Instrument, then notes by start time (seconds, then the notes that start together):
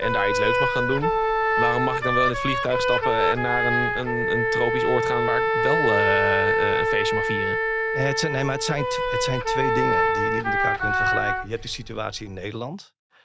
oboe
0.00 B4
1.01 A4
2.01 D5
2.32 C#5
2.69 B4
3.01 A4
3.35 G#4
4.05 A4
8.77 B4
9.44 A4
10.44 G4
10.79 F#4